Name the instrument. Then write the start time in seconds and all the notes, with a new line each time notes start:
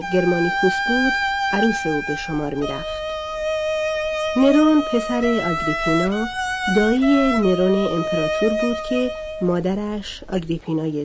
violin
0.00 G5
2.61 D#5
5.21 E5
6.11 F#5
7.01 E5
7.42 D#5